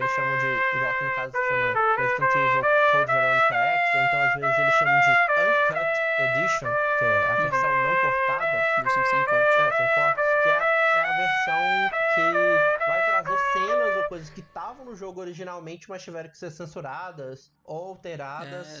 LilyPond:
\new Staff \with { instrumentName = "trumpet" } { \time 4/4 \tempo 4 = 136 c''2. b'4 | a'8 b'8 c''4 d''4 e''4 | f''2 e''4 f''4 | d''4 e''2 d''4~ |
d''4 c''2 e''4 | c''4 d''4 e''4 d''4 | e''4 fis''4 g''4 e''4 | d''4 e''4 cis''4 d''4 | }